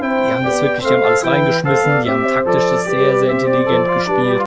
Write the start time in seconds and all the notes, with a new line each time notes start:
0.00 C4 E4 C5 G5
0.43 B3 G4 D5
0.79 A3 C4 C5 F5
1.03 A4
1.22 E3 E4 B4 G5
1.64 A3 A4 C5 F5
1.82 B3 D5
2.04 C4 G4 E5
2.23 C5
2.45 F3 A4 D5
2.85 G3 G4 B4
3.27 C4 C5 E5
3.46 D5
3.65 F3 A4
3.87 F4
4.06 G3 D4 B4
4.27 G4
4.38 F4